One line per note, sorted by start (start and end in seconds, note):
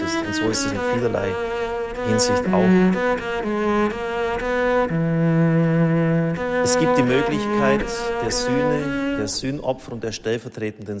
0.00 0.24 E4
0.24 0.48 D#4
0.53 0.75 C#4
0.75 0.98 B3
0.98 1.95 A#3
1.95 2.43 B3
2.45 2.93 F#3
2.93 3.18 B3
3.18 3.43 A#3
3.43 3.90 G#3
3.90 4.39 A#3
4.39 4.88 B3
4.89 6.35 E3
6.36 7.07 B3
7.07 7.31 A#3
7.31 7.80 G#3
7.81 8.30 A#3
8.30 8.79 B3
8.79 9.28 C#4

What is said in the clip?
ist. Und so ist es in vielerlei Hinsicht auch. Es gibt die Möglichkeit der Sühne, der Sühnopfer und der stellvertretenden